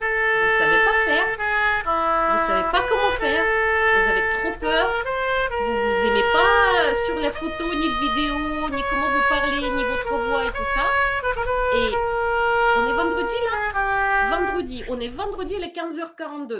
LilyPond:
\new Staff \with { instrumentName = "oboe" } { \time 4/4 \tempo 4 = 131 a'2. gis'4 | e'2 b'4 a'4~ | a'2 ais'4 c''4 | ais'1 |
dis''2. cis''4~ | cis''4 b'4 ais'4 cis''4~ | cis''8 b'16 ais'16 b'4 ais'2~ | ais'4. gis'8 g'2 | }